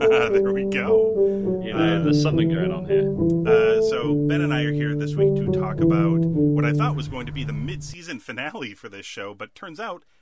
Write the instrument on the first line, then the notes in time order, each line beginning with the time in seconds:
tuba
0.00 A3
0.29 G3
0.87 A3
1.15 G3
1.45 F#3
1.75 E3
2.01 D3
2.32 E3
2.59 F#3
2.88 G3
3.18 E3
3.45 A3
4.02 D3
5.17 G3
5.46 F#3
5.78 E3
6.33 D3